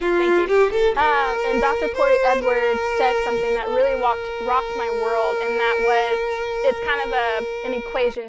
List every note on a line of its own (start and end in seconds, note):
0.00 0.47 F4
0.47 0.71 G4
0.71 0.95 A4
0.98 1.94 A#4
1.94 2.41 C5
2.41 3.60 A#4
3.60 3.82 A4
3.82 8.14 A#4